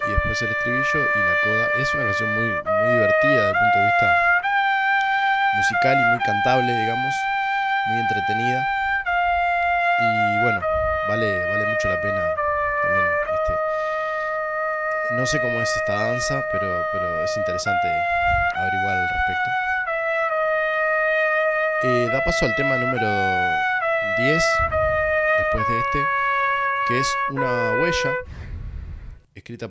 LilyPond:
\new Staff \with { instrumentName = "trumpet" } { \time 4/4 \tempo 4 = 68 d''2. dis''4 | f''4 g''4. f''8 g''4~ | g''2~ g''16 f''4.~ f''16 | dis''2 d''4 dis''4~ |
dis''1 | f''4 fis''4. e''8 dis''4~ | dis''4 e''4 fis''4 e''4 | dis''4 cis''2 b'4 | }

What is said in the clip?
y después el estribillo y la coda. Es una canción muy, muy divertida desde el punto de vista musical y muy cantable, digamos, muy entretenida. Y bueno, vale, vale mucho la pena también este, no sé cómo es esta danza, pero, pero es interesante averiguar al respecto. Eh, da paso al tema número 10, después de este, que es una huella escrita